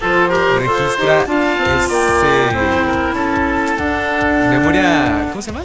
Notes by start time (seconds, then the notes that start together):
0.00 F3 F4 A4 C5
0.29 G4 A#4
0.63 F4 A4 C5
0.97 D#4 G4
1.25 D4 F4 F5 A5
1.57 C4
1.88 A#3 D5 G5
2.51 C4 E4 C5
2.87 A#4
3.12 C#4 A4 A5
3.77 D4 F#5